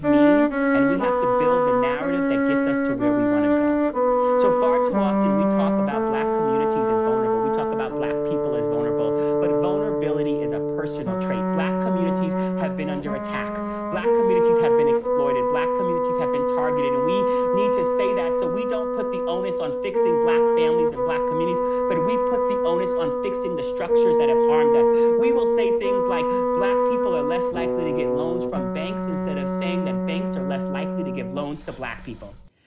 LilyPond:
\new Staff \with { instrumentName = "bassoon" } { \time 4/4 \tempo 4 = 61 d'8 cis'8 b4 cis'4 d'4 | b4 g4 a2 | d2.~ d16 fis8.~ | fis4~ fis16 gis4 ais4 b8.~ |
b1~ | b16 ais4 b2~ b8.~ | b16 ais2 b4.~ b16 | b,4 fis2. | }